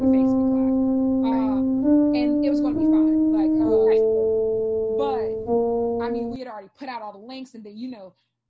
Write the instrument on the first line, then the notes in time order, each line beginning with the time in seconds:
tuba
0.00 C4
1.82 D4
2.75 D#4
3.65 A3
5.46 A#3